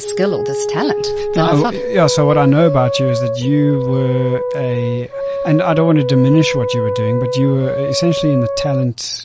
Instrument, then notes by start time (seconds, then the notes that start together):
horn
0.00 G#4
1.71 B4
2.55 C#5
3.41 B4
5.09 C#5
5.93 B4
7.59 C#5